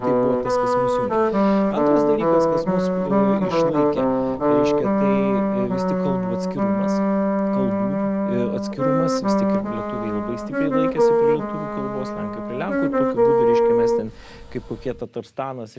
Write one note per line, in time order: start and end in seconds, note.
0.00 0.44 B2
0.44 1.09 B3
1.09 1.31 A3
1.32 1.74 G3
1.74 2.18 D3
2.18 2.62 E3
2.65 3.09 F#3
3.09 3.40 G3
3.40 3.49 F#3
3.49 3.71 E3
3.72 3.94 D3
3.94 4.37 C3
4.38 4.82 D3
4.83 5.68 G3
5.68 6.55 F#3
6.55 8.74 G3
8.77 9.21 C4
9.22 9.63 G3
9.63 10.50 G#3
10.50 10.69 C#4
10.69 10.91 C4
10.95 11.37 A#3
11.37 12.67 G#3
12.67 12.89 C#4
12.92 13.13 C4
13.15 14.03 A#3